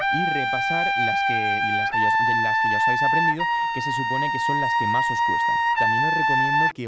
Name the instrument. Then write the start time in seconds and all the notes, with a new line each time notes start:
trumpet
0.00 G5
1.91 A5
3.39 A#5
5.76 A5